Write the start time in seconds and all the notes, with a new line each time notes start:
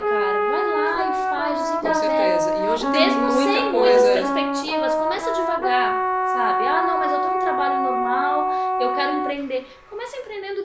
0.00 G#4
0.96 F#4
1.37 E4
1.86 D#4
2.82 C#4
3.75 B3
4.19 C#4
4.70 D#4
5.17 E4
5.61 F#4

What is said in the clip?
cara, vai lá e faz, desengaveta. Com certeza. E hoje tem Mesmo muita sem coisa... muitas perspectivas, começa devagar, sabe? Ah, não, mas eu tenho um trabalho normal, eu quero empreender. Começa empreendendo